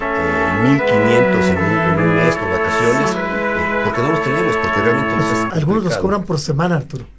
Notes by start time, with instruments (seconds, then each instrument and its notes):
0.00 cello A3, trombone C#4, trumpet A4 E5
0.77 cello G#3, trombone B3, trumpet B4
1.19 cello F#3
1.55 cello E3, trombone E4, trumpet A4
1.96 trumpet G#4 D5
2.34 cello A3, trumpet A4 C#5
3.15 cello G#3, trumpet B4
3.93 cello A3, trumpet A4 C#5
4.75 cello A2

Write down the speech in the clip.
eh, 1.500 en un, en un mes, tus vacaciones, eh, porque no los tenemos, porque realmente... Pues, algunos los cobran por semana, Arturo.